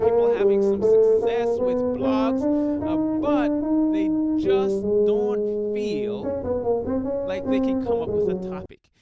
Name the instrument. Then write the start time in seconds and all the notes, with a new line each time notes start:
tuba
0.00 A#3
0.38 G3
0.80 A3
1.21 A#3
1.58 B3
2.00 C4
2.40 D4
2.81 D#4
3.24 D4
3.61 D#4
4.43 G3
4.81 G#3
6.23 C#4
6.43 B3
6.63 A#3
6.85 C4
7.03 C#4
7.45 C4
7.85 A#3
8.07 G#3
8.24 F#3